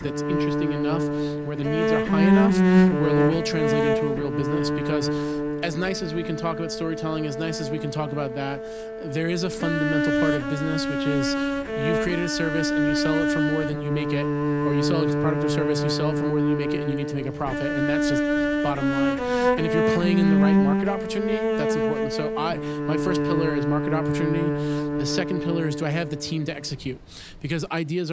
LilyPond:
\new Staff \with { instrumentName = "cello" } { \time 4/4 \tempo 4 = 72 d2 a8 g8 fis8 d8 | a4 d2 a4~ | a2.~ a8 d'8~ | d'8 cis'4. a8 d'4.~ |
d'8 d2.~ d8~ | d4 d'4. cis'8 b8 a8 | g4 a2 d4~ | d1 | }